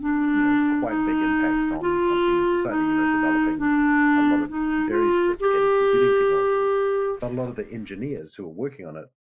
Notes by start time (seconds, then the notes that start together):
0.00 D4
0.87 D#4
1.80 F4
2.67 D#4
3.57 D4
4.48 D#4
4.89 F4
5.40 G4